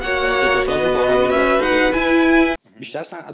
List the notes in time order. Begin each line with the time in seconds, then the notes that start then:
0.00 A#3 F#4 C#5 F#5
0.65 B3 B4 D#5
1.29 C#4 E5
1.59 D#4 F#5
1.93 E4 G#5